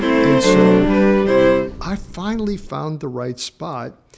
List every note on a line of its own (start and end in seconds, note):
0.00 0.42 A3
0.00 0.43 C4
0.00 0.41 E4
0.00 0.83 C5
0.41 0.84 F#3
0.41 0.84 A3
0.41 1.24 D4
0.85 1.27 G3
0.85 1.70 G3
0.85 1.26 B4
1.26 1.69 C3
1.26 1.69 E4
1.26 1.67 C5